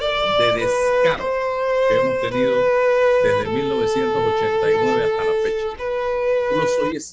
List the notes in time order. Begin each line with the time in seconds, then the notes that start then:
0.00 D5
0.59 B4
1.19 C5
2.31 B4
3.45 A4
5.78 B4